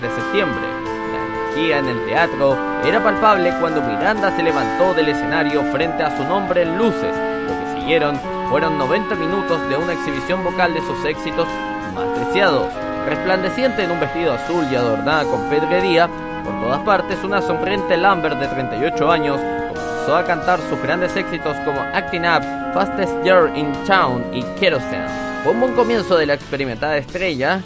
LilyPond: <<
  \new Staff \with { instrumentName = "flute" } { \time 4/4 \tempo 4 = 73 c''2. d''4 | e''8 f''8 g''4 f''2 | e''4 fis''4 a''4 gis''4~ | gis''8 ais''4 gis''4 fis''4 dis''8~ |
dis''8 f''2 g''4 gis''8~ | gis''4 fis''8 gis''8 f''2 | dis''2 f''2~ | f''4 dis''2 cis''4 | }
  \new Staff \with { instrumentName = "oboe" } { \time 4/4 g'4 a'2 g'4~ | g'4 a'2 gis'4 | a'4. b'8 cis''2~ | cis''4. c''4 ais'4 gis'8~ |
gis'2~ gis'8 ais'4 b'8 | cis''8 b'8 ais'8 b'4. ais'8 gis'8 | fis'4 gis'2. | ais'2 gis'2 | }
  \new Staff \with { instrumentName = "clarinet" } { \time 4/4 e'2 f'8 e'8 d'4 | c'8 d'8 e'4 d'4 b4 | cis'2 fis'2 | f'8 fis'8 f'8 dis'4 cis'4 dis'8~ |
dis'8 cis'2. dis'8~ | dis'2. d'4 | ais4 dis'4 cis'2~ | cis'2 c'4 f'4 | }
  \new Staff \with { instrumentName = "bassoon" } { \time 4/4 c'4 a2 b4 | c'4 cis'4 d'2 | a4. gis8 fis4 cis'4~ | cis'8 fis4 gis4 ais4 c'8~ |
c'8 cis'2 ais4 gis8 | g8 gis8 ais8 b8 gis4 ais4 | dis4 c'4 cis'4. c'8 | ais8 gis8 fis4 gis4 cis4 | }
>>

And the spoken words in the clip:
de septiembre. La energía en el teatro era palpable cuando Miranda se levantó del escenario frente a su nombre en luces. Lo que siguieron fueron 90 minutos de una exhibición vocal de sus éxitos más deseados. Resplandeciente en un vestido azul y adornada con pedrería, por todas partes, una sonriente Lambert de 38 años comenzó a cantar sus grandes éxitos como Acting Up, Fastest Girl in Town y Kerosene. Fue un buen comienzo de la experimentada estrella